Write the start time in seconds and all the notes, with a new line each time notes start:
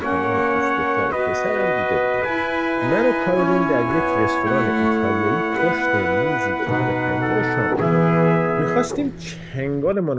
0.00 A#3 C#4 C#5 F#5
1.11 B3 F#4 B4 D#5
2.23 E4 G#5
2.77 D#4
3.34 C#4 C#5
3.91 B3
4.45 A3 F#5
5.57 B3 B4
6.66 B2 D#4
7.21 A4
7.78 E3 B3 G#4 E5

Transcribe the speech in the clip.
همراه دوست دختر پسرم دیده بودم. من و کارولین در یک رستوران ایتالیایی پشت میزی کنار پنجره شام می‌خوریم. می‌خواستیم چنگالمان